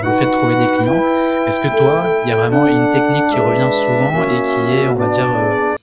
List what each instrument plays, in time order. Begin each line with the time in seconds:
0.00 tuba D#4, trombone F#4, horn B4, trumpet F#5
0.85 tuba E4, trombone E4, trumpet G5
1.67 tuba A3, horn A4
2.49 tuba D4, trombone D4, trumpet F#5
3.30 tuba G#3, horn B4, trumpet E5
4.13 tuba A#3, trombone C#4, horn F#4
4.95 tuba B3, trombone D4, trumpet D5
5.36 horn G#4